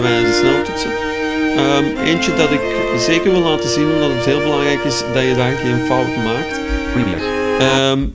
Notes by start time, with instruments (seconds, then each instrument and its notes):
0.00 cello D4, viola F4, violin A#4 F5
0.64 cello D#4, viola D#4, violin G5
1.92 cello A3, viola C4, violin C5 F5
2.61 viola F4, violin D#5
3.24 cello A#3, violin A#4 D5
5.21 viola D#4, cello D#4, violin G5
6.50 cello C#4
7.17 cello C4, violin G#4 G#5
7.67 violin A#4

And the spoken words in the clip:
wijzen sneltoetsen. Ehm, eentje dat ik zeker wil laten zien, omdat het heel belangrijk is dat je daar geen fout maakt. Previous. Ehm,